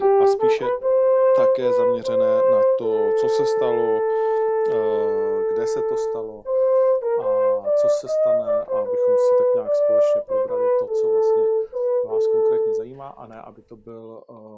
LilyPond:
\new Staff \with { instrumentName = "horn" } { \time 4/4 \tempo 4 = 149 g'4 a'8 b'8 c''2 | b'4 c''2 a'4~ | a'1~ | a'1 |
c''4. ais'8 c''4 d''4 | dis''4 d''8 c''8 b'2 | d''4. c''8 b'4 a'4~ | a'4 b'4 a'2 | }